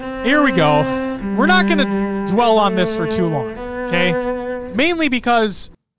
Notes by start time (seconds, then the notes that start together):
0.00 C4
1.20 G3
2.39 A3
3.56 B3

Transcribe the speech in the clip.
here we go. We're not going to dwell on this for too long, okay? Mainly because